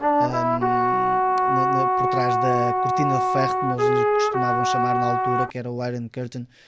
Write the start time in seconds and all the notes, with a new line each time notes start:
0.00 D4
0.32 E4
0.61 F#4
3.77 G#4
4.33 F#4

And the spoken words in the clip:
um, na, na, por trás da cortina de ferro, como eles lhe costumavam chamar na altura, que era o Iron Curtain,